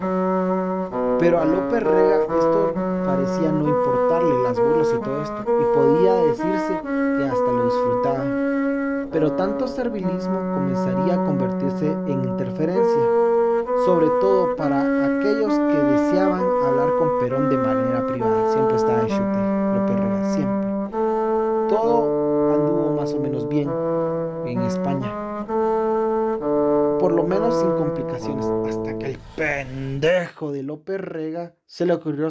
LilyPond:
\new Staff \with { instrumentName = "bassoon" } { \time 4/4 \tempo 4 = 66 fis4 b,8 cis8 dis8 e8 fis4 | b4 ais8 gis8 ais4 dis'8 cis'8 | b4 cis'4 cis4 fis4~ | fis2 ais4 b4 |
cis'4 d'4 b4 c'4 | a4 g2 a4 | d2 e4 fis8 gis8 | a4 d4 e4 a,4 | }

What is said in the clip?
pero a López Rega esto parecía no importarle las burlas y todo esto, y podía decirse que hasta lo disfrutaba. Pero tanto servilismo comenzaría a convertirse en interferencia, sobre todo para aquellos que deseaban hablar con Perón de manera privada. Siempre estaba de chute, López Rega, siempre. Todo anduvo más o menos bien en España por lo menos sin complicaciones, hasta que el pendejo de López Rega se le ocurrió